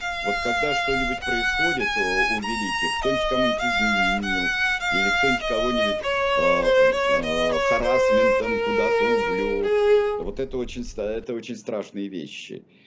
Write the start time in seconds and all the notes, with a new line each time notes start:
0.00 F5
1.21 F#5
1.79 G#5
2.42 A#5
3.02 D#5
3.59 F5
4.22 F#5
4.79 F5
5.40 D#5
6.02 C#5
6.63 C5
6.92 C#5
7.22 D#5
7.52 C#5
7.83 C5
8.42 A#4
9.63 G#4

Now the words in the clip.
Вот когда что-нибудь происходит э, у великих, кто-нибудь кому-нибудь изменил, или кто-нибудь кого-нибудь э, э, харасментом куда-то увлек, вот это очень, это очень страшные вещи.